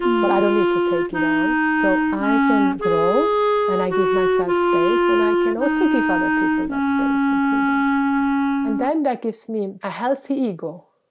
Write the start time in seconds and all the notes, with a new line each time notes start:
0.00 F4
1.11 D#4
2.18 C#4
2.79 G#4
3.88 F#4
4.45 F4
5.56 D#4
6.67 C#4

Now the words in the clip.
Mm. But I don't need to take it on. So I can grow and I give myself space, and I can also give other people that space and freedom. And then that gives me a healthy ego.